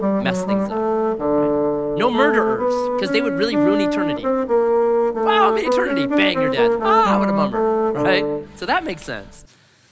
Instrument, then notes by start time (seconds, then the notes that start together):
bassoon
0.00 G3
0.23 F#3
0.46 G3
0.69 A3
1.18 D3
2.11 A3
2.57 B3
3.03 C#4
3.50 D4
4.23 C4
4.47 A#3
5.13 A3
5.64 B3
5.84 C#4
6.09 D4
6.34 C4
6.55 A#3
6.79 A3
7.04 G3
7.51 A3
7.94 D3